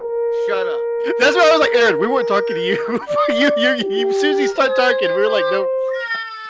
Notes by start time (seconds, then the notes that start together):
0.00 A#4
3.06 D5
3.79 G4
4.56 C5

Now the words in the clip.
Shut up. That's why I was like, Aaron, we weren't talking to you. you, you, you. As soon as he started talking, we were like, nope.